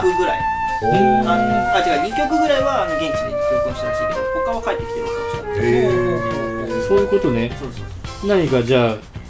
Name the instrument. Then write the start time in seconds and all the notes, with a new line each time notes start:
flute
0.00 A5
0.81 G5
1.25 F5
2.09 G5
2.28 F5
2.50 D#5
3.30 D5
3.75 D#5
4.14 C5
4.61 A#4
5.41 G#4
5.84 C#5
6.67 B4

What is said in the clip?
曲ぐらいあ あ違う2曲ぐらいはあの現地で録音したらしいけど他は帰ってきて録音した。へそういうことね。そうそう何かじゃあ